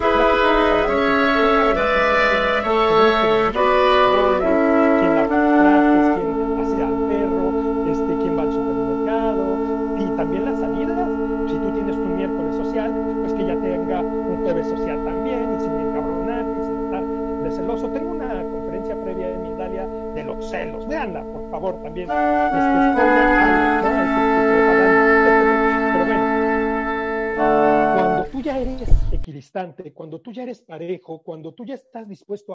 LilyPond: <<
  \new Staff \with { instrumentName = "flute" } { \time 4/4 \tempo 4 = 68 e''1 | d''4 e''4 fis''4 e''4~ | e''1~ | e''1~ |
e''1~ | e''1~ | e''4 fis''2 e''4~ | e''2. fis''4 | }
  \new Staff \with { instrumentName = "oboe" } { \time 4/4 b'4 cis''4 d''4 cis''4 | b'4 a'2.~ | a'1~ | a'1~ |
a'1~ | a'1~ | a'2 gis'4 a'4~ | a'1 | }
  \new Staff \with { instrumentName = "clarinet" } { \time 4/4 gis'4. a'8 b'4 a'4 | fis'4 e'4 d'4 cis'4~ | cis'1~ | cis'1~ |
cis'1~ | cis'1~ | cis'4 d'8 cis'8 d'4 cis'4~ | cis'2. a4 | }
  \new Staff \with { instrumentName = "bassoon" } { \time 4/4 e'8 dis'8 cis'4 gis4 a4 | b4 cis'4 d'4 a4~ | a1~ | a1~ |
a1~ | a1~ | a4 d'8 cis'8 b8 a4.~ | a2. d4 | }
>>